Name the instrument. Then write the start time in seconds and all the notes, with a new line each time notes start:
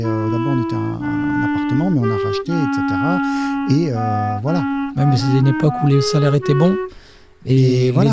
clarinet
0.00 E4
0.97 D4
1.99 G4
2.45 C#4
3.91 B3
4.43 C#4
4.95 B3
5.17 C#4
5.41 D#4
5.64 B3
5.89 G#4
6.39 F#4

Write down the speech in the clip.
Et d'abord, on était un, un, appartement, mais on a racheté, etc. Et voilà. Oui, mais c'était une époque où les salaires étaient bons et, et voilà.